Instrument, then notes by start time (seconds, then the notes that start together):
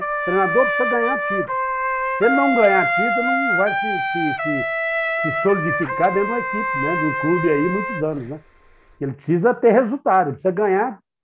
trumpet
0.00 D5
1.48 C5
2.21 F5
3.66 G5
4.38 E5
5.47 D5
5.87 C5